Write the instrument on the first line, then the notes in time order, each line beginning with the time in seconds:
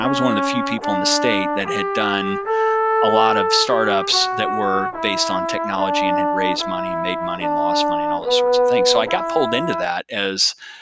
trombone
0.01 C#4
0.81 D4
1.64 G4
2.45 A4
3.68 G4
4.12 F#4
4.93 E4
5.76 D4
6.58 E4
7.40 D4
8.23 B3
9.07 E4